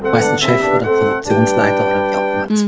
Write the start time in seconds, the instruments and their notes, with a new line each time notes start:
0.00 tuba A3, trombone C4, horn A4, trumpet F#5
0.18 tuba B3, trombone D4
0.40 tuba C4, trombone E4, horn G4, trumpet E5
0.61 tuba B3, trombone D4
0.83 tuba A3, trombone C4, horn A4, trumpet F#5
1.23 tuba G3, trombone D4, horn B4, trumpet G5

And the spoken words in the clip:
meistens Chef oder Produktionsleiter oder wie auch immer. Das mhm.